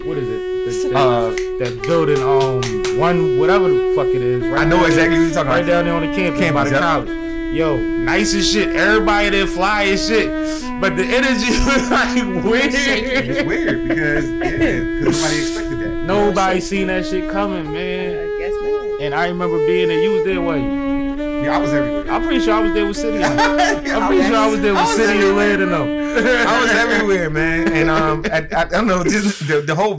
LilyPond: \new Staff \with { instrumentName = "viola" } { \time 4/4 \tempo 4 = 68 fis'2 g'4 fis'4~ | fis'4 e'4 d'2 | e'2. dis'4 | b2. e'4~ |
e'2. dis'4 | gis'2 a'4 cis'4 | d'4 e'4 d'4 cis'4 | d'2. e'4 | }